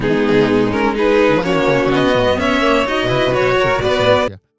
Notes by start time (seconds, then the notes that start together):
0.00 G#3 B3 D#4 G#4
0.71 C#4 A#4
0.94 D#4 G#4 B4
1.41 A#3 C#4 F#4 C#5
1.92 B3 D#5
2.13 B3
2.37 C#4 C#5 E5
2.61 A#3
2.85 D#4 F#4 D#5
3.07 E4 B4
3.34 F#4 C#5
3.59 A#4
3.81 B3 B4 D5